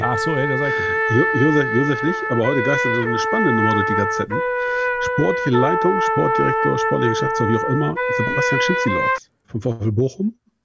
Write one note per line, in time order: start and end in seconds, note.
0.01 2.43 A4
2.43 3.04 B4
3.05 4.27 A4
4.30 5.52 B4
5.52 7.95 A4
7.95 8.86 B4
8.86 9.17 C5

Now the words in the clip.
Ach so, hätte er sagt. Jo Josef, Josef nicht, aber heute geistert noch eine spannende Nummer durch die Gazetten. Sportliche Leitung, Sportdirektor, sportliche Geschäftsführer, wie auch immer, Sebastian Schitzilords vom VfL Bochum